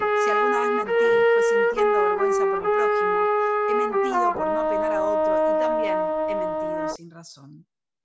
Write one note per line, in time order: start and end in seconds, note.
0.00 0.86 G#4
0.86 1.73 A#4
1.76 2.17 G#4
2.17 2.60 G4
2.63 3.91 G#4
3.91 4.13 G4
4.13 4.34 F4
4.37 6.96 D#4